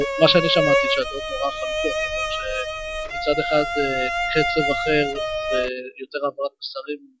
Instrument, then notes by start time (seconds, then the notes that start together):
violin
0.00 C#5
1.01 D#5
3.09 F5
5.14 D#5